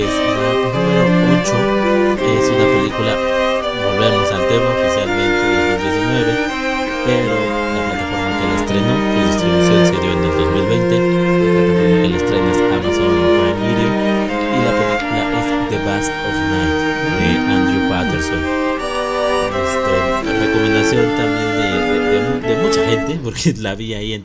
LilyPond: <<
  \new Staff \with { instrumentName = "violin" } { \time 4/4 \tempo 4 = 83 dis''4 d''2 c''4 | dis''4 d''4 dis''4 f''4 | g''2 f''2 | dis''4 d''8. c''2~ c''16~ |
c''8. ais'4 d''4 dis''4 f''16~ | f''4.~ f''16 g''2~ g''16~ | g''2 ais''4 e''4 | g''4 f''2 e''4 | }
  \new Staff \with { instrumentName = "violin" } { \time 4/4 d''8 c''4. b'4 g'4 | c''4 d''4 c''4 ais'4~ | ais'4 c''2 ais'4~ | ais'2.~ ais'8. a'16~ |
a'8. f'4 ais'2 c''16~ | c''8. ais'2.~ ais'16~ | ais'4. c''8 d''4 c''4 | a'2 gis'4 a'4 | }
  \new Staff \with { instrumentName = "viola" } { \time 4/4 dis'8 g'8 gis'8 d'8 g'8 f'8 dis'4 | g'2. f'4 | dis'2. d'4 | dis'4 f'8. g'4 f'4~ f'16~ |
f'16 dis'8 d'4 f'4 dis'4~ dis'16~ | dis'8. d'4 dis'2~ dis'16~ | dis'4 g'2. | e'4 d'4 b4 cis'4 | }
  \new Staff \with { instrumentName = "cello" } { \time 4/4 c'4 f4 g4 c4 | c'4 b4 c'4 d'4 | dis'8 d'8 c'8 ais8 gis4 ais8 gis8 | g4 f8. dis4 f4~ f16~ |
f8. ais,4 gis4 g4 gis16~ | gis8. ais4 dis2~ dis16~ | dis4 dis'4 b4 c'4 | cis'4 d'2 a4 | }
>>